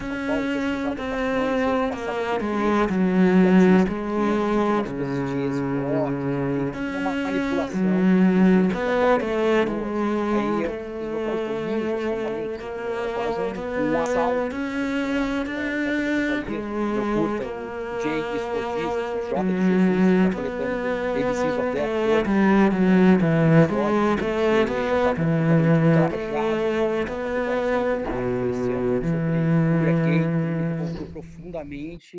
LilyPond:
\new Staff \with { instrumentName = "cello" } { \time 4/4 \tempo 4 = 62 cis'4 c'4 ais8 gis8 fis4 | gis4 cis2 cis'4 | fis4 b8 a8 gis4 a4~ | a4 ais4 b4 cis'4 |
d'4 gis4 ais2 | fis4 b4. a8 g8 fis8 | e8 gis8 a8 b8 e4 a4 | b4 b,4 e2 | }